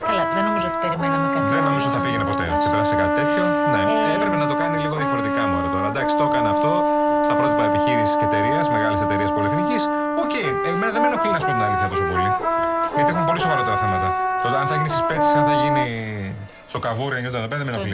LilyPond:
\new Staff \with { instrumentName = "trombone" } { \time 4/4 \tempo 4 = 121 e'2 cis'2~ | cis'4 d'2.~ | d'2 cis'2 | d'1~ |
d'1~ | d'4 g'4 d'8 e'8 fis'4 | g'8 fis'8 e'4 d'8 e'8 fis'4~ | fis'2 e'8 d'4. | }